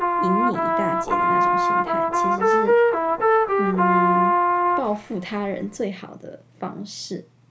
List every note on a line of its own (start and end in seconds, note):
0.00 0.53 F4
0.54 1.07 E4
1.09 1.86 F4
1.86 2.12 E4
2.12 2.38 F4
2.40 2.66 A4
2.66 2.92 A#4
2.92 3.19 E4
3.20 3.47 A4
3.47 3.74 G4
3.77 4.83 F4